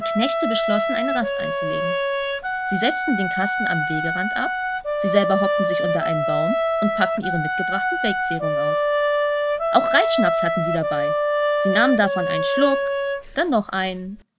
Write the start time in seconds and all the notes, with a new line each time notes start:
0.00 E5
1.21 C#5
2.42 F#5
4.83 D5
5.99 E5
7.22 F#5
8.39 D5
9.58 E5
10.80 D5
12.02 C#5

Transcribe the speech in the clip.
Knechte beschlossen, eine Rast einzulegen. Sie setzten den Kasten am Wegerand ab, sie selber hockten sich unter einen Baum und packten ihre mitgebrachten Wegzehrungen aus. Auch Reisschnaps hatten sie dabei. Sie nahmen davon einen Schluck, dann noch einen